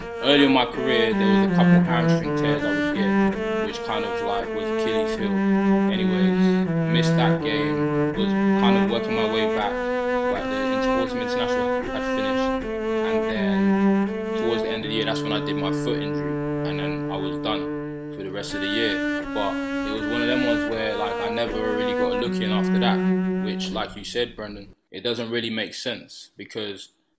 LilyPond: \new Staff \with { instrumentName = "cello" } { \time 4/4 \tempo 4 = 81 ais4 a8 g8 f8 e8 d8 d'8 | g8 a8 ais4 a4 g4 | fis4 e4 d4 g4 | a4 b4 c'4 b4 |
c'4 a4 g4 a4 | d1~ | d4 d'4 cis'4 d'4 | ais4 b4 fis2 | }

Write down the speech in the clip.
early in my career there was a couple hamstring tears I would get, which kind of like was Achilles heel. Anyways, missed that game, was kind of working my way back, but the inter- autumn international had finished. And then towards the end of the year, that's when I did my foot injury, and then I was done for the rest of the year. But it was one of them ones where like I never really got a look in after that, which, like you said, Brendan, it doesn't really make sense because